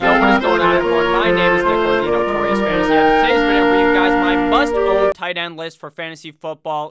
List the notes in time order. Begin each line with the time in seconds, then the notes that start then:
0.00 F3 C4 A4 F5
0.19 G3 A#4
0.40 A3 F4 C5
0.60 F3 A4
0.79 A#3 A#4 C#5
1.22 F3 A4 C5
1.63 A3 C5
2.02 A#3 A#4 D5
2.27 G#3
2.48 G3
2.68 F3 D#4
2.86 D#3 G5
3.27 A#3 D4 F5
4.72 G4 D5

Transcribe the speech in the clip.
Yo, what is going on, everyone? My name is Nick, or the Notorious Fantasy. In today's video, I'm bringing you guys my must-own tight end list for fantasy football